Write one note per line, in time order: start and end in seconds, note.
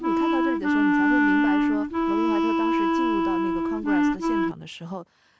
0.00 0.60 E4
0.60 1.89 D4
1.90 3.82 E4
3.82 4.14 D4
4.18 4.51 E4